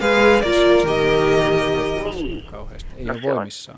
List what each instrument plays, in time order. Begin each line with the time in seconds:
0.00 cello G#3, viola G#4, violin B4 F5
0.41 cello A#3, viola F4, violin A#4 D5
0.83 cello D#3, viola G4, violin D#5